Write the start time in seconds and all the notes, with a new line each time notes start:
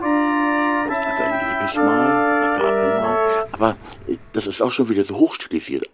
0.00 D4 F4 D5 A#5
0.87 C#4 E4 E5 A5
1.30 G5
1.73 D4 A4 D5 F5
2.57 G3 A#4 E5
3.00 A3 A4 C#5